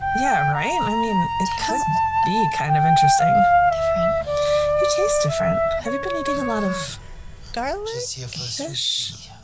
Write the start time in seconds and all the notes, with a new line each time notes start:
0.00 G5
0.53 A#5
1.60 A5
2.67 G5
3.19 F5
3.70 E5
4.26 D5
5.28 E5
5.84 C#5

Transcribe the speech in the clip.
Yeah, right? I mean, it could be kind of interesting. Different. You taste different. Have you been eating a lot of Garlic. Just here for fish?